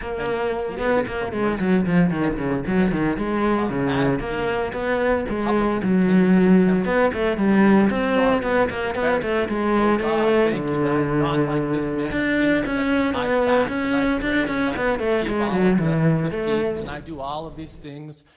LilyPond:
\new Staff \with { instrumentName = "cello" } { \time 4/4 \tempo 4 = 114 ais4. b8 ais8 gis8 fis8 f8 | dis8 cis8 fis8 dis8 gis4 cis4 | ais4 b4 gis4 fis4~ | fis4 b8 a8 g4 c'4 |
b8 ais8 b8 a8 gis4 a4 | d2. d'4 | cis'4 b4 cis'4 d'8 cis'8 | b8 a8 gis8 fis8 e4 a4 | }